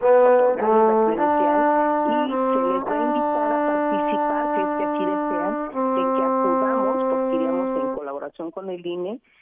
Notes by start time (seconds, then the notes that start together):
0.01 B3
0.60 A3
1.17 D4
2.29 C4
2.88 D4
5.71 C4